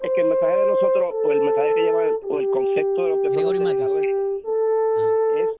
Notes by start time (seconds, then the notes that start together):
0.00 C5
1.10 A4
2.23 G4
4.43 A4